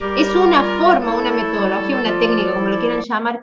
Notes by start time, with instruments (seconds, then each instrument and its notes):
0.00 bassoon G3, clarinet G4, oboe A#4, flute D5
0.53 clarinet F4
1.00 bassoon A3, clarinet E4, oboe A4, flute C#5
1.56 bassoon G3
2.02 bassoon F3, clarinet F4, flute D5
2.55 clarinet E4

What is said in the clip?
es una forma, una metodología, una técnica, como lo quieran llamar,